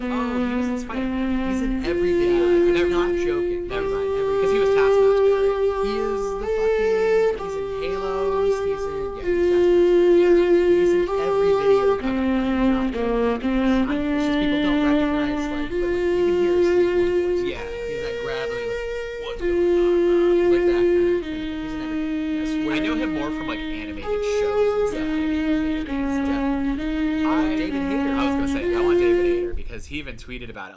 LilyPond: \new Staff \with { instrumentName = "viola" } { \time 4/4 \tempo 4 = 65 b4 c'4 f'2 | g'2. a'4 | g'2 f'2 | g'4 c'4 ais8 c'8 d'4~ |
d'4 f'2 ais'4~ | ais'4 f'2 dis'4~ | dis'2 gis'4 dis'4 | cis'4 dis'4 cis'4 f'4 | }